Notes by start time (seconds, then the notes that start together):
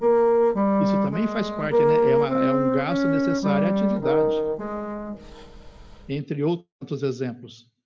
0.00 A#3
0.53 G3
1.10 G#3
1.70 A#3
2.27 C4
2.85 C#4
3.41 G3
4.00 D#3
4.57 G#3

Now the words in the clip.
Isso também faz parte, né? é, uma, é um gasto necessário à atividade, entre outros exemplos.